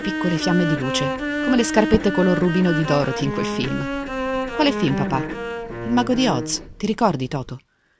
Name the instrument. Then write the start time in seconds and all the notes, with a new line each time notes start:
cello
0.00 D#4
0.39 D4
0.81 C4
1.19 D4
1.58 D#4
2.03 D4
2.44 D#4
2.64 D4
2.84 C4
3.02 A#3
3.23 G#3
3.66 C#4
4.07 C4
4.48 A#3
4.66 G#3
4.89 G3
5.09 D#3
5.31 A#3
5.70 A#2
6.14 D#3